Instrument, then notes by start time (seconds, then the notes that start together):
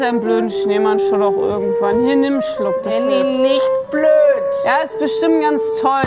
horn
0.00 A#4
0.24 F4
0.49 G4
1.53 A#4
2.30 D#5
2.57 C5
2.81 C#5
3.33 C5
3.86 C#5
4.90 A4